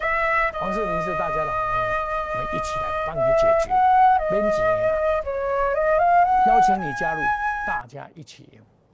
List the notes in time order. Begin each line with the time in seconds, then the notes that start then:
0.00 E5
0.52 D#5
3.13 E5
3.66 F#5
4.18 D#5
5.23 C#5
5.74 D#5
5.98 F5
6.24 F#5
6.77 G#5